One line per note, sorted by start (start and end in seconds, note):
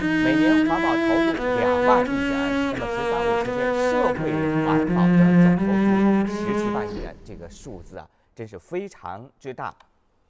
0.00 0.66 D#4
0.66 1.35 E4
1.37 2.06 B3
2.06 2.76 C#4
2.77 3.45 A#3
3.45 4.15 B3
4.17 4.87 D#3
4.88 5.57 F3
5.57 6.25 G3
6.25 6.95 G#3